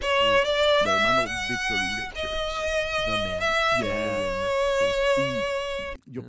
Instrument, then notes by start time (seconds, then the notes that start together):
violin
0.02 C#5
0.44 D5
0.85 E5
1.26 F#5
2.15 D#5
3.40 E5
3.82 C#5